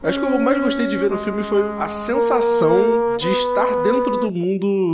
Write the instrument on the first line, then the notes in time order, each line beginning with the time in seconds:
bassoon
0.02 C#4
1.09 G#3
2.12 A#3
3.20 B3